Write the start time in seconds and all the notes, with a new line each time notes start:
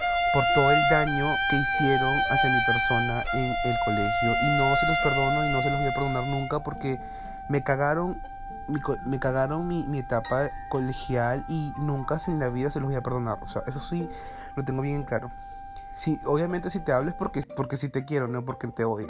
0.00 F5
1.06 G5
3.26 F5
6.52 G5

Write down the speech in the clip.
por todo el daño que hicieron hacia mi persona en el colegio y no se los perdono y no se los voy a perdonar nunca porque me cagaron mi, me cagaron mi, mi etapa colegial y nunca en la vida se los voy a perdonar. O sea, eso sí lo tengo bien claro. Sí, obviamente si te hablo es porque, porque sí te quiero, no porque te odio.